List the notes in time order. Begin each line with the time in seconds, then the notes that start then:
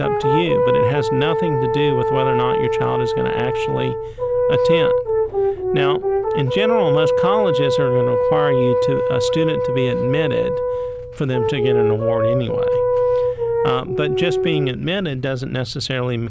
0.01 G#4
0.22 A4
0.47 B4
0.93 A4
4.18 B4
5.05 A4
5.32 G4
5.56 F#4
6.01 G4
6.23 A4
6.47 B4
11.32 A4
11.55 G#4
11.98 C#5
12.46 B4
13.37 A#4
13.85 F#4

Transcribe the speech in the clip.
up to you, but it has nothing to do with whether or not your child is going to actually attend. Now, in general, most colleges are going to require you to a student to be admitted for them to get an award anyway. Uh, but just being admitted doesn't necessarily